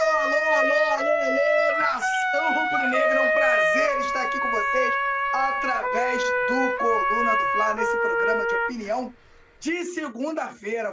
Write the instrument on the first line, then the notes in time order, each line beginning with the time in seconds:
trumpet
0.00 D#5
0.97 E5
2.00 F#5
2.93 D#5
3.87 C#5
5.82 B4
6.77 C#5
7.77 A#4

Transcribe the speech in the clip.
alô, alô, alô, alô, nação rubro-negra, é um prazer estar aqui com vocês através do Coluna do Fla, nesse programa de opinião de segunda-feira.